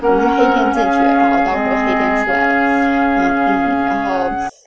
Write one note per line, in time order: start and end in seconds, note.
0.00 0.36 A#3
0.00 1.50 C#4
0.00 0.75 A#4
0.00 0.74 F#5
0.36 0.73 C4
0.73 1.48 C#4
0.73 4.50 G#4
0.73 1.49 F5
1.50 2.25 G#3
1.50 2.25 C4
1.50 2.25 D#5
2.25 4.50 C#3
2.25 4.50 C#4
2.25 4.12 F5
4.12 4.49 F#5